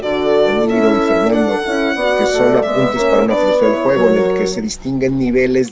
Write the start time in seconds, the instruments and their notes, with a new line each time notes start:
0.00 bassoon D3, horn F#4 A4, violin D5
0.65 bassoon C#4, horn E4, violin E5
1.29 bassoon D4, horn D4, violin F#5
1.65 bassoon C#4, horn E4
1.95 bassoon B3, horn F#4 D5
2.33 bassoon A3
2.62 bassoon G#3, horn B3, violin E5
2.94 bassoon A#3, horn C#4 C#5
3.27 bassoon B3, horn D4 B4, violin D5
3.61 horn E4, violin C#5
3.92 bassoon F#3, horn F#4 A#4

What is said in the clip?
Ramiro y Fernando, que son apuntes para una filosofía del juego en el que se distinguen niveles